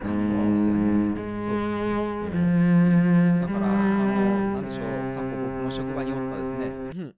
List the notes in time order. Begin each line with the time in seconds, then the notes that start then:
0.02 G#2
1.16 G#3
2.32 F3
3.46 G3
4.61 C3